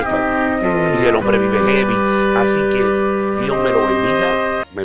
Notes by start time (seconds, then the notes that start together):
0.00 C4 D#4 G4 D#5
0.61 F4 A4
1.19 G3 G4 B4 D5
3.48 C4 C5 D#5